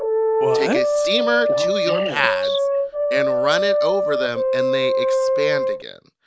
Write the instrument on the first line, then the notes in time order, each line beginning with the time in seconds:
horn
0.00 A4
0.70 D5
2.15 C#5
2.92 D5
4.34 C5